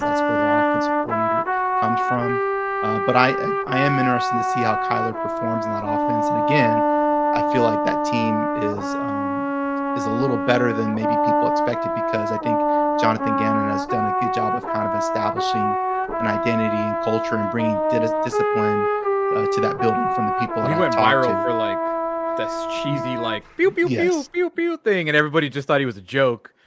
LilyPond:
\new Staff \with { instrumentName = "trombone" } { \time 4/4 \tempo 4 = 82 d'4. e'8 fis'4 g'4~ | g'4 fis'2 e'4 | d'1 | cis'2. d'4 |
e'4 d'4 cis'4 fis'4 | e'4 fis'4 e'2 | dis'4 gis'4 g'4 fis'4 | e'1 | }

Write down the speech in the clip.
That's where their offensive coordinator comes from. Uh, but I I am interested to see how Kyler performs in that offense. And again, I feel like that team is um, is a little better than maybe people expected because I think Jonathan Gannon has done a good job of kind of establishing an identity and culture and bringing discipline uh, to that building from the people well, that he went viral to. for like this cheesy like pew pew yes. pew pew pew thing, and everybody just thought he was a joke.